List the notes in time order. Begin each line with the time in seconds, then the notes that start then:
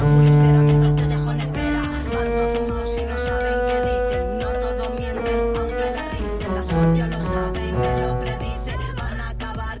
0.00 D3
1.53 D4
2.06 A#3
3.09 B3
5.18 A#3
5.70 B3
5.96 D#4
6.19 G#3
6.44 F#3
6.70 E3
7.23 F#3
7.74 B2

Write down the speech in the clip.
a pulicera mientras te dejo en espera. Van todos fumados y no saben qué dicen. No todos mienten aunque la ricen. La socia lo sabe y me lo predice. Van a acabar